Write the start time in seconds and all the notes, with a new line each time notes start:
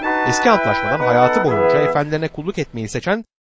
0.00 D#4 F#4 B4 A5
0.47 E4 G5
0.97 B3 D#4 F#5
1.21 A4
1.47 E3 B3 G#4 E5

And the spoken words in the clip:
Eski antlaşmadan hayatı boyunca efendilerine kulluk etmeyi seçen